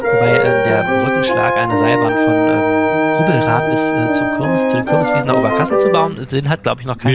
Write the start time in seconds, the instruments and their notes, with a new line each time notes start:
0.00 tuba A#3, trombone A#4, horn C#5, trumpet F5
0.25 tuba G#3
0.42 tuba G3, trumpet G5
0.66 tuba F3
0.86 tuba C4, trombone G4, horn C5
1.26 trombone F4, tuba F4, trumpet G#5
1.68 tuba D4, horn A#4, trumpet A#5
2.08 tuba D#4, trombone D#4, trumpet G5
2.89 tuba D#3
3.63 tuba D#4
4.06 tuba D4
4.42 tuba C4, horn C5, trumpet G#5
4.85 tuba B3, trombone D4, horn D5, trumpet G5
5.03 trumpet F5
5.24 tuba C4, trombone D#4, horn G4, trumpet D#5
5.48 trombone F4, horn A4
5.67 tuba G3, trombone G4, horn B4, trumpet D5